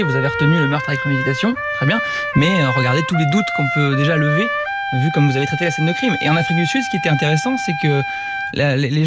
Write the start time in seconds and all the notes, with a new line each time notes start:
0.00 A#4
0.76 C5
1.55 D5
2.33 C5
3.12 F5
3.91 D5
4.65 G5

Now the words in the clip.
vous avez retenu le meurtre avec préméditation, très bien, mais regardez tous les doutes qu'on peut déjà lever vu comme vous avez traité la scène de crime. Et en Afrique du Sud, ce qui était intéressant, c'est que les